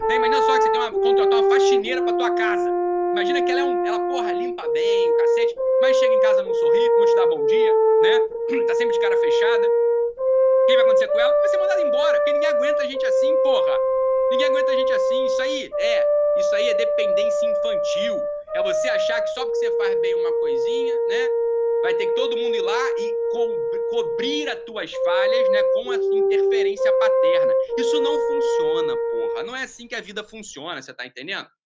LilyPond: \new Staff \with { instrumentName = "horn" } { \time 4/4 \tempo 4 = 65 a'4 g'4 f'2~ | f'4 ais'4 c''4 ais'4 | a'4 ais'2 c''4 | d''2 c''2~ |
c''4 d''2. | dis''4 ais'2.~ | ais'2. c''4 | g'4 c''4 ais'2 | }